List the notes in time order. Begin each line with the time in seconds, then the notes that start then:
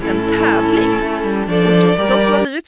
0.00 A2 C#4 E4 A4
1.00 A3
1.23 G3
1.46 F3 D4 A4 D5
1.97 G3 G4 A#4